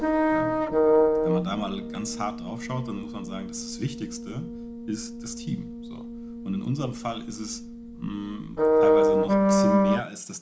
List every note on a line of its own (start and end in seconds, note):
0.00 0.70 D#4
0.70 1.42 D#3
1.42 8.56 A#3
8.56 9.27 D#3
9.27 9.98 G3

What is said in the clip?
Ähm, wenn man da mal ganz hart drauf schaut, dann muss man sagen, dass das Wichtigste ist das Team. So. Und in unserem Fall ist es mh, mm, teilweise noch ein bisschen mehr als das